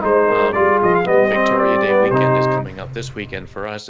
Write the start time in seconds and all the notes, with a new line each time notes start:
0.00 G#3 D#4 C5
0.27 A#4
0.52 G3 F4 G#4 D5
0.82 F3 D#5
0.94 F5
1.04 G3 B3 G4 D#5
1.34 C4
1.58 D5
1.85 B3
2.10 C3 D#4 C5